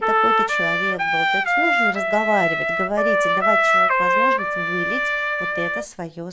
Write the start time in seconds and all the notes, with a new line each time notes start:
0.01 A4
0.48 D5
0.98 G5
1.45 F5
1.94 E5
2.96 D5
3.41 E5
3.89 C5
4.38 D5